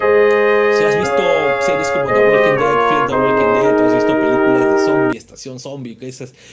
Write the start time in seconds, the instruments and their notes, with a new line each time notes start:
0.00 tuba G#3, trombone G#4, horn C5, trumpet D#5
1.02 tuba C#4, horn C#5, trumpet F5
2.07 tuba G#3, horn C5, trumpet D#5
2.32 trombone G4
2.56 tuba A#3, trombone F4, horn A#4, trumpet C#5
3.10 tuba C4, trombone D#4, horn G#4, trumpet C5
3.37 tuba C#4
3.61 tuba D#4, trumpet A#4
4.14 horn G4